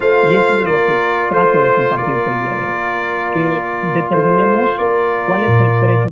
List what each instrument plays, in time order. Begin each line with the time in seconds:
0.00 tuba A3, trombone F4, horn C5, trumpet F5
0.65 tuba A#3, horn A#4, trumpet D5
1.31 tuba A3, horn C5, trumpet C5
1.97 tuba A#3, horn A#4, trumpet D5
4.11 tuba A3, trumpet C5, horn C5
4.77 tuba A#3, horn A#4, trumpet D5
5.46 tuba A#2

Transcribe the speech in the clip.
Y eso es de lo que trato de compartirte el día de hoy. Que determinemos cuál es el precio